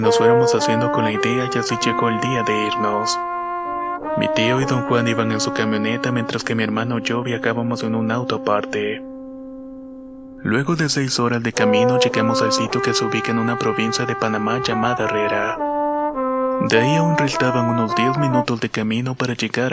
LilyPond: \new Staff \with { instrumentName = "trombone" } { \time 4/4 \tempo 4 = 104 ais4 d'4 g'4 f'4~ | f'2. dis'4 | cis'2. c'4~ | c'1~ |
c'1 | b4 c'4 g'2~ | g'4. fis'8 e'4 d'4 | c'4 d'4 e'4 f'8 e'16 d'16 | }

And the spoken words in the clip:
nos fuéramos haciendo con la idea y así llegó el día de irnos. Mi tío y don Juan iban en su camioneta mientras que mi hermano y yo viajábamos en un auto aparte. Luego de seis horas de camino llegamos al sitio que se ubica en una provincia de Panamá llamada Herrera. De ahí aún restaban unos diez minutos de camino para llegar